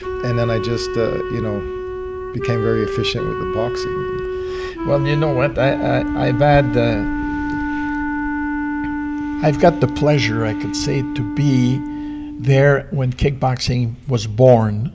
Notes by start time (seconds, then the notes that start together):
0.01 F#4
2.38 G4
3.14 F#4
4.74 E4
5.57 D4